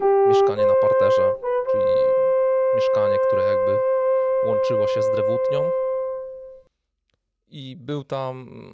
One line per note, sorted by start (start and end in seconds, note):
0.00 0.55 G4
0.55 1.38 C5
1.41 1.65 B4
1.65 6.65 C5